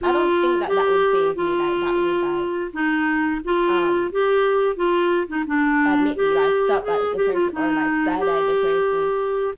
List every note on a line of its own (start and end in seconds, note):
0.01 0.67 F4
0.67 1.35 G4
1.35 2.71 F4
2.73 3.41 D#4
3.44 4.11 F4
4.11 4.76 G4
4.76 5.27 F4
5.27 5.44 D#4
5.47 6.15 D4
6.15 6.82 G4
6.82 7.16 G#4
7.16 7.33 G4
7.33 7.50 F4
7.52 8.18 D#4
8.18 9.54 G4